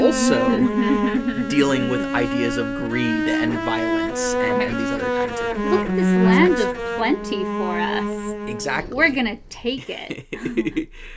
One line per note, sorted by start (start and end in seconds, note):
0.00 0.59 C4
0.59 1.16 G#3
1.16 2.90 C#4
2.90 3.49 D#4
3.54 4.09 E4
4.09 4.68 B3
4.71 4.99 C#4
4.99 5.28 B3
5.28 5.55 A#3
5.55 5.85 G#3
5.87 6.46 F#3
6.48 6.75 B3
6.75 7.03 A#3
7.03 8.80 G#3